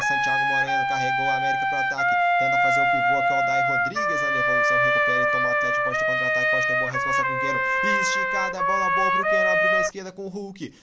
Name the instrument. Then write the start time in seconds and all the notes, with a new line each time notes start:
trumpet
0.00 G#5
0.66 G5
1.97 F5
3.94 D5
5.91 D#5
6.93 C#5
7.23 C5
8.57 C#5
9.22 D#5